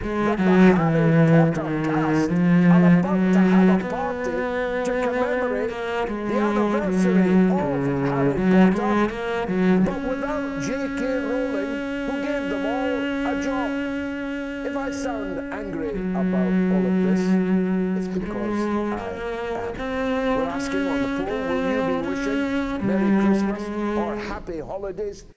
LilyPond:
\new Staff \with { instrumentName = "cello" } { \time 4/4 \tempo 4 = 79 gis8 fis8 e4 dis4 f4 | fis4 b2~ b8 ais8 | gis4 fis4 cis4 fis8 gis8 | ais8 fis8 cis'2.~ |
cis'1~ | cis'4 fis2. | gis4 ais4 c'4 cis'4 | c'4 cis'4 g4 gis4 | }